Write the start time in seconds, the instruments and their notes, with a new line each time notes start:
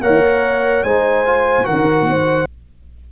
0.00 tuba A#3, trombone A#4, horn C#5, trumpet F#5
0.83 tuba G#3, trombone D#4, horn C5, trumpet G#5
1.26 trombone F4
1.63 tuba D#3, trombone F#4, horn A#4, trumpet F#5
2.09 horn C5